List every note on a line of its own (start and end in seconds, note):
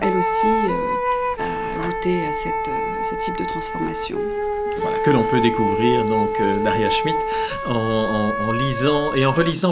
0.01 0.67 A4
0.67 1.35 B4
1.36 4.09 A4
4.11 4.79 G#4
4.79 7.48 A4
7.48 9.53 C#5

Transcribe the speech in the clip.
elle aussi euh, a goûté à cette, euh, ce type de transformation. Voilà, que l'on peut découvrir donc Daria Schmidt en, lisant et en relisant